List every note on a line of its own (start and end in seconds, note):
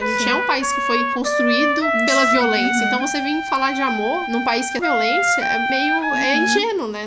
0.00 0.60 B4
0.60 1.20 C#5
1.24 1.81 D5
1.81 2.40 E5
2.40 2.99 F#5
2.99 4.79 G5
4.81 5.41 F5
5.41 6.01 G5
6.01 6.59 G#5